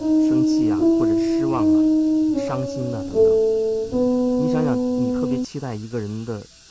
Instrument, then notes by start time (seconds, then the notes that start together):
tuba
0.00 D#4
0.79 E4
1.55 D#4
2.33 C#4
3.13 A3
3.91 B3